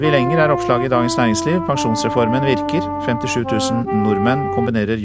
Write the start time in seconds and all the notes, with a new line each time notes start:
0.01 F4
0.88 E4
1.70 D4
3.41 C4
3.84 G4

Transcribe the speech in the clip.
vi lenger, er oppslaget i Dagens Næringsliv. Pensjonsreformen virker. 57 000 nordmenn kombinerer